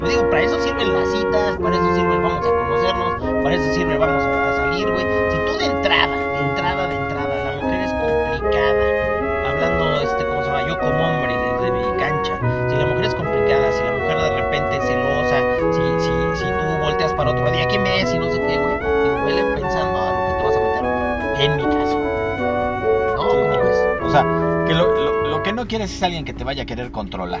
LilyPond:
<<
  \new Staff \with { instrumentName = "trumpet" } { \time 4/4 \tempo 4 = 75 ais'2 c''4 cis''4 | dis''4 f''4 dis''4 f''4~ | f''4 fis''8 gis''4 dis''4 e''8~ | e''8 fis''4 dis''4 cis''4 b'8~ |
b'8 e''2 dis''4 cis''8~ | cis''4. dis''4 e''4 fis''8 | gis''8 a''4. gis''4 fis''4~ | fis''4 e''8 d''8 cis''8 d''8 cis''4 | }
  \new Staff \with { instrumentName = "horn" } { \time 4/4 f'4 ais'4 a'4 ais'4 | gis'1~ | gis'2 ais'8 c''4 cis''8~ | cis''2 b'4 ais'8 fis'8~ |
fis'8 b'4 cis''4. b'4~ | b'8 ais'4 b'4 gis'4 a'8 | b'8 cis''4. dis''16 d''16 a'4. | d''8 cis''8 b'8 a'8 gis'4 a'4 | }
  \new Staff \with { instrumentName = "trombone" } { \time 4/4 cis'2 f'2 | dis'4 cis'4 c'4 cis'4~ | cis'4. dis'4 gis'4.~ | gis'8 fis'2. dis'8~ |
dis'8 gis'4 fis'2 gis'8~ | gis'8 fis'2 e'8 d'8 cis'8~ | cis'8 fis'2 e'8 fis'8 e'8 | fis'4 b4 e'2 | }
  \new Staff \with { instrumentName = "tuba" } { \time 4/4 ais4 fis4 f4 ais4 | c'4 cis'4 gis4 cis'4 | cis4 cis'8 c'8 ais8 gis4 cis'8 | b8 ais4 b4 fis4 b,8~ |
b,8 gis4 ais4 b4 e8~ | e8 fis4 b,4 b4 a8 | gis8 fis4 a8 b8 cis'8 d'8 cis'8 | b8 a8 gis8 fis8 e4 a4 | }
>>